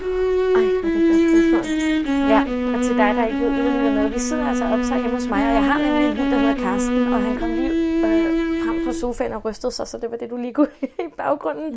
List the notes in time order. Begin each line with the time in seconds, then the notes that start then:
0.00 F#4
0.82 E4
1.63 D#4
2.04 C#4
2.45 B3
3.28 C#4
4.12 B3
5.33 C#4
5.73 D4
6.16 C#4
6.56 B3
7.39 E4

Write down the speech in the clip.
Ej, hvor er det et godt spørgsmål. Ja, og til dig, der ikke ved det, der lytter med. Vi sidder altså og optager hjemme hos mig, og jeg har nemlig en hund, der hedder Karsten, og han kom lige øh, frem fra sofaen og rystede sig, så det var det, du lige kunne i baggrunden.